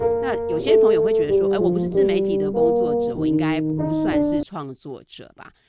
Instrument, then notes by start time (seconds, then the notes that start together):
tuba
0.00 A#3
0.65 A3
1.28 G3
1.59 F3
1.93 G3
2.53 A#3
3.15 D#3
3.78 D#4
4.11 D4